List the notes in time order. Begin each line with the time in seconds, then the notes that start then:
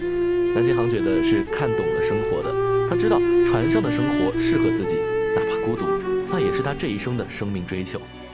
0.00 F4
0.98 E4
1.46 A4
2.42 G4
2.90 F4
3.60 E4
3.83 D4
4.33 E4
4.82 A4
5.77 G4
6.02 F#4
6.27 G4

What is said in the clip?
南千行觉得是看懂了生活的，他知道船上的生活适合自己，哪怕孤独，那也是他这一生的生命追求。